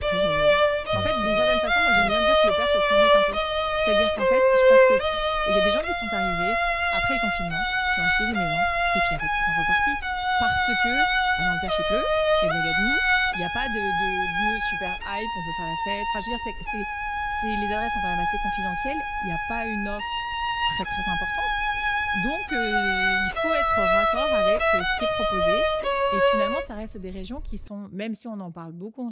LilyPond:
\new Staff \with { instrumentName = "violin" } { \time 4/4 \tempo 4 = 72 d''4 dis''4 f''8 dis''8 d''4 | dis''4 c''4 dis''4 f''4~ | f''4 fis''4 f''4 gis''4 | fis''2 dis''4 fis''4 |
gis''2 ais''2 | gis''1 | ais''4 gis''2 fis''4 | e''4 dis''8 e''16 fis''16 dis''4 cis''4 | }